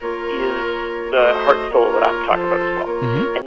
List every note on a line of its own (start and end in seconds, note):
0.00 1.16 A#3
0.00 1.14 F4
0.00 1.13 A#4
0.00 1.15 C#5
1.13 1.69 A3
1.13 1.71 F#4
1.13 1.70 C5
1.13 1.72 D#5
1.69 2.26 A#3
1.69 3.42 F4
1.69 2.29 A#4
1.69 2.27 C#5
2.27 2.85 F3
2.27 2.85 A4
2.27 2.84 C5
2.85 3.42 A#3
2.85 3.42 A#4
2.85 3.42 C#5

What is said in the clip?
is the heart and soul of what I'm talking about as well, Mhm. and